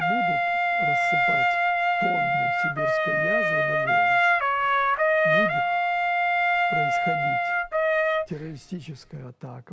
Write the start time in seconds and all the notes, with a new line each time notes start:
0.00 F5
2.76 D#5
3.86 F5
4.40 C#5
4.97 D#5
5.48 F5
7.71 D#5